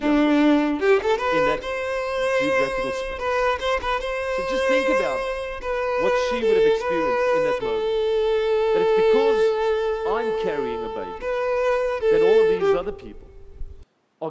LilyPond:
\new Staff \with { instrumentName = "violin" } { \time 4/4 \tempo 4 = 150 d'2 g'8 a'8 b'4 | c''1 | b'4 c''8 b'8 c''2~ | c''2 b'2 |
a'4 b'2 a'4~ | a'1~ | a'1 | b'2 a'4. g'8 | }